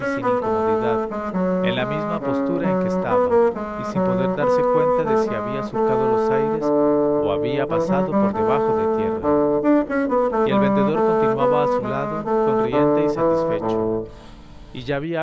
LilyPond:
\new Staff \with { instrumentName = "bassoon" } { \time 4/4 \tempo 4 = 137 cis'8 b8 a4. gis8 fis4 | gis4 cis4 fis4 b8 ais8 | gis4 fis4 b4. a8 | gis4 a2 d4~ |
d4. e8 fis8 g8 a4~ | a4 d4 d'8 cis'8 b8 a8 | g4 a4 b4 gis4 | a4 d4 e4 a,4 | }